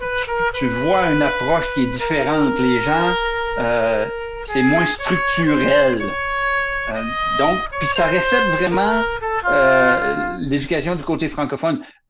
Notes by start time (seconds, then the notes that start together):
0.00 B4
0.27 A#4
0.53 B4
1.99 A#4
4.48 G#4
4.99 C#5
5.46 C5
5.99 C#5
6.94 D#5
7.71 C#5
7.95 C5
8.70 A#4
9.21 A4
9.42 F4